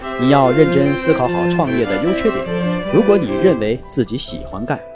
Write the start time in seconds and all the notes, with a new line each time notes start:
0.00 C4 G4 C5 E5
0.24 A#3
0.40 A3 F4 F5
0.63 F3
0.82 C4 G5
1.04 E4
1.23 F3 F4 A5
1.64 A3 E4 G5
1.82 B3 D4 D5 F5
2.04 C4 E4 E5
2.23 G4 C5
2.45 F3 A4 D5
2.63 D4
2.83 G3 B4
2.89 G4
3.05 F4
3.25 C3 E4 G4 C5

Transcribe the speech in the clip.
你要认真思考好创业的优缺点。如果你认为自己喜欢干，